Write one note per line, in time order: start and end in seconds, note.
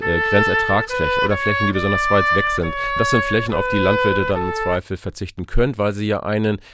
0.00 0.87 A4
0.89 1.29 B4
1.29 1.73 C#5
1.74 2.60 D5
2.62 3.49 C#5
3.51 4.34 B4
4.34 4.77 A4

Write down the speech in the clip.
Äh, Grenzertragsflächen oder Flächen, die besonders weit weg sind. Das sind Flächen, auf die Landwirte dann im Zweifel verzichten können, weil sie ja einen